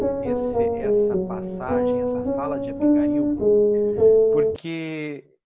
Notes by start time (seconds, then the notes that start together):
0.00 C#4
0.25 B3
0.54 A#3
0.82 G#3
1.11 F#3
1.68 B3
2.24 C#4
2.79 D4
3.39 G#3
3.97 A3